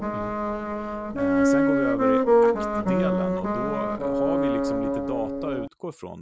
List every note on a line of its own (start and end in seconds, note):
0.00 1.13 G#3
1.13 1.97 C#4
1.97 2.25 C4
2.25 2.54 A#3
2.54 2.83 G#3
2.84 3.41 F#3
3.42 3.98 G#3
3.98 5.68 C#3